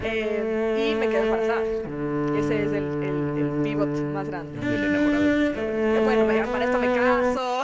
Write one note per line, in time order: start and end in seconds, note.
0.00 1.85 A3
1.85 4.62 D3
4.62 5.54 D4
5.56 6.44 A3
6.44 7.37 B3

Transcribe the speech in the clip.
Eh, y me quedo embarazada. Ese es el, el, el pivot más grande. Del enamorado que estaba en Estados Bueno, me- Unidos. para esto me caso.